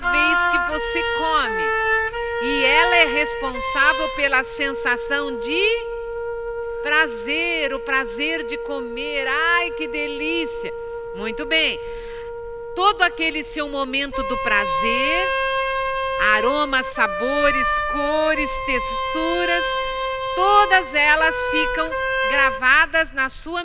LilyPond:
\new Staff \with { instrumentName = "oboe" } { \time 4/4 \tempo 4 = 85 f'4 ais'4 a'4 ais'4~ | ais'4 c''4 ais'2~ | ais'1~ | ais'1~ |
ais'1 | c''1 | d''2 c''2~ | c''2 b'4 c''4 | }